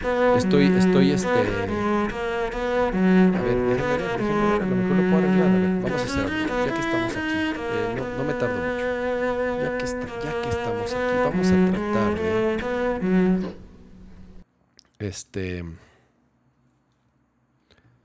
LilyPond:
\new Staff \with { instrumentName = "cello" } { \time 4/4 \tempo 4 = 143 b4 fis2 b8 ais8 | gis4 ais4 b4 fis4 | b,4 b8 ais8 gis4 fis4~ | fis2 b8 cis'8 dis'8 b8 |
e'4 dis'4 ais4 b4~ | b1 | ais2 b4 fis4 | gis4 a4 b4 fis4 | }